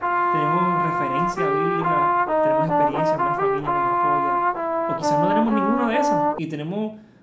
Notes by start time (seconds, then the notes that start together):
0.01 F4
1.36 G4
1.83 F4
2.27 D#4
2.68 D4
2.96 D#4
3.18 F4
3.38 G4
3.65 F4
4.55 E4
5.00 D4
5.49 C#4
5.91 D4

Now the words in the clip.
tenemos referencia bíblica, tenemos experiencia, una familia que nos apoya, o quizás no tenemos ninguna de esas y tenemos,